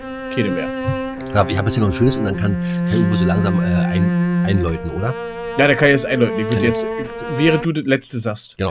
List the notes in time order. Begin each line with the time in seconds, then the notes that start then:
0.00 C4
1.17 C3
2.33 F3
4.70 A#3
5.88 A3
7.05 A#3